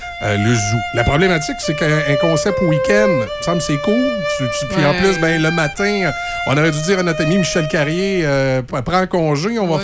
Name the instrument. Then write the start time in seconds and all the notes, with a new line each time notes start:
violin
0.00 F5
1.63 D5
2.47 C5
3.26 D5
4.92 G5
5.76 F5
6.60 D#5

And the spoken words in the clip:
euh, le zoo. La problématique, c'est qu'un un concept week-end, il me semble c'est cool. Tu- tu- puis en plus, ben, le matin, on aurait dû dire à notre ami Michel Carrier, euh, prends congé, on va Ouais,